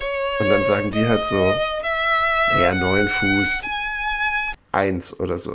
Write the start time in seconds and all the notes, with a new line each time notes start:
0.00 C#5
0.92 D#5
1.83 E5
2.71 F#5
3.62 G#5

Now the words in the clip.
Und dann sagen die halt so, naja, neun Fuß, eins oder so.